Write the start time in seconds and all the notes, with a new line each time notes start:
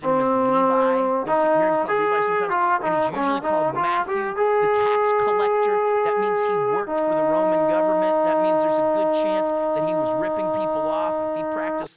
0.02 C4
1.27 D#4
1.88 G#4
2.49 F4
2.81 D#4
3.14 C#4
3.42 D#4
3.75 F4
4.07 G4
4.36 G#4
6.86 D#4